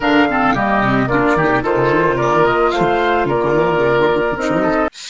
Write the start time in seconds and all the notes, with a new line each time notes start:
0.00 D3 D4 A#4 F5
0.29 C4 A4
0.54 G3 A#3 G4 D#5
0.80 C4
1.06 A#3 D4 F4 D5
1.36 D#4 G4
1.62 D#3 F4 A4 C5
2.15 A#3 A#4 D5
2.44 D#5
2.71 A3 C5 F5
3.27 A#3 A#4 D5
4.35 C4 D#4 D#5
4.62 A4